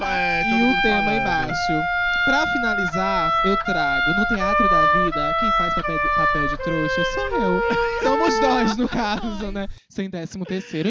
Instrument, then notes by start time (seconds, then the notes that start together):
oboe
0.00 G5
1.48 F5
2.92 E5
3.64 F5
4.39 D5
5.11 E5
5.82 D5
6.59 C5
7.30 A#4
8.04 A4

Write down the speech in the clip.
É, e todo o mundo tema falando. embaixo. Pra finalizar, eu trago no Teatro da Vida, quem faz papel, papel de trouxa sou eu. Somos nós, no caso, né? Sem décimo terceiro.